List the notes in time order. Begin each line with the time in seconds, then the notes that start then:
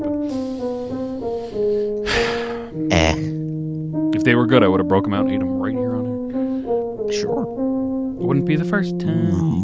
0.00 D4
0.30 C4
0.59 B3
0.89 C4
1.21 A#3
1.52 G#3
2.12 A#3
2.72 D#3
3.93 D#4
4.52 D4
5.14 C4
5.73 B3
6.33 C4
6.66 A#3
6.97 G#3
7.26 A#3
7.56 C4
8.19 F3